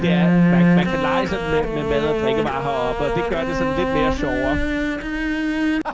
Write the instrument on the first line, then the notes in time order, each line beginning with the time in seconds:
cello
0.00 F3
0.85 C4
1.27 A#3
1.63 A3
2.48 A#3
3.33 C4
4.16 D4
5.01 D#4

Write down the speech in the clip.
det er, at man, man kan lege sådan med, med mad og drikkevarer heroppe, og det gør det sådan lidt mere sjovere.